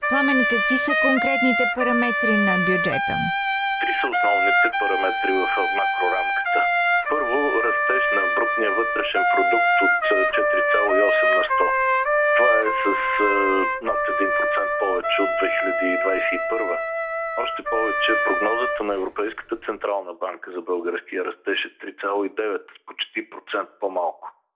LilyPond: \new Staff \with { instrumentName = "trumpet" } { \time 4/4 \tempo 4 = 102 d''4. dis''8 f''4 d''4~ | d''4 g''2 f''4 | g''2. f''4 | d''2.~ d''8 f''8~ |
f''4 dis''8 d''4 dis''4 c''8~ | c''8 d''4 c''2 d''8~ | d''4. e''2~ e''8~ | e''2 d''2 | }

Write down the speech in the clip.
Пламен, какви са конкретните параметри на бюджета? Три са основните параметри в макрорамката. Първо, растеж на брутния вътрешен продукт от 4,8 на 100. Това е с над 1% повече от 2021. Още повече прогнозата на Европейската Централна банка за българския растеж е 3,9, почти процент по-малко.